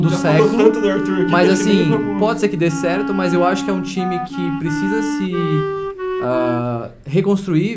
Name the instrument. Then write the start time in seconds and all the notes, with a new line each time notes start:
clarinet
0.00 C#4
0.64 D4
2.65 C#4
3.94 B3
4.29 C#4
4.62 D4
5.30 G4
5.95 F#4
6.28 E4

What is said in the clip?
do Já século. falou tanto do Arthur aqui Mas assim, pode ser que dê certo, mas eu acho que é um time que precisa se ah, reconstruir,